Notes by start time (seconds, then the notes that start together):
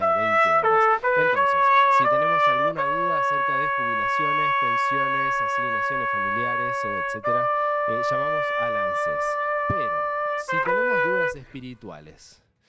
0.00 E5
0.63 A4
1.02 B4
1.35 C#5
2.04 D5
2.76 C#5
7.23 D5
10.48 C5
10.66 B4